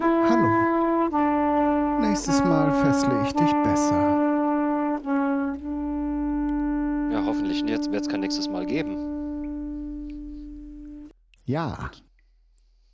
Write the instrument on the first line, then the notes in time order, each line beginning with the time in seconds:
saxophone
0.00 E4
1.09 D4
2.23 C#4
3.32 D4
5.00 C#4
5.56 D4